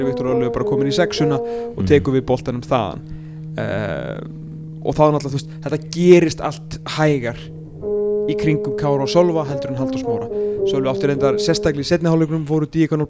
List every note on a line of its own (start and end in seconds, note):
0.00 0.28 B3
0.30 0.57 A#3
0.57 1.13 G#3
1.17 1.71 A#3
1.71 7.81 D#3
7.81 9.47 G#3
9.48 9.76 C#4
9.76 10.04 C4
10.04 10.29 A#3
10.29 10.56 G#3
10.57 11.13 G3
11.16 11.72 G#3